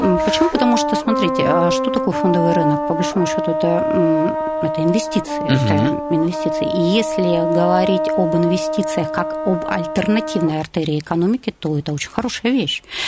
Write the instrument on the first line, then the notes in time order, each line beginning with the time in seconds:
trombone
0.00 D#4
0.55 D4
1.04 C4
2.10 D4
3.16 D#4
5.25 D4
6.30 D#4